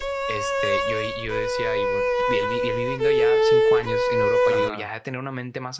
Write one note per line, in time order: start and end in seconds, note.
0.00 1.27 C#5
1.29 2.98 B4
2.98 3.83 A4
3.85 4.70 B4